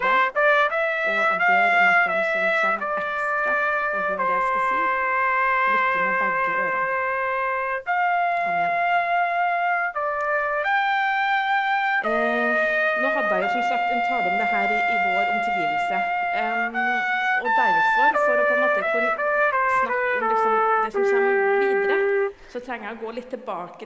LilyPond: \new Staff \with { instrumentName = "trumpet" } { \time 4/4 \tempo 4 = 86 c''8 d''8 e''4 f''4 e''4 | d''2 c''2~ | c''2.~ c''16 f''8.~ | f''2~ f''16 d''4 g''8.~ |
g''4~ g''16 dis''2 f''8.~ | f''1 | fis''4 a''4 d''4 e''8 d''8 | c''8 b'8 a'4 g'2 | }